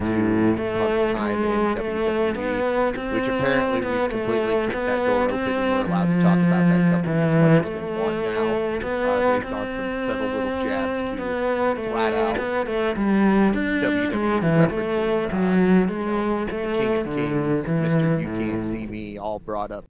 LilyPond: \new Staff \with { instrumentName = "cello" } { \time 4/4 \tempo 4 = 102 a,4 a4 gis4 a4 | b4 c'4. b8 a4 | b4 c'4 f2 | e4 a2 b4 |
c'2. b4 | a4 b8 a8 g4 d'4 | gis8 e8 a4 fis4 gis4 | a4 d4 e4 a,4 | }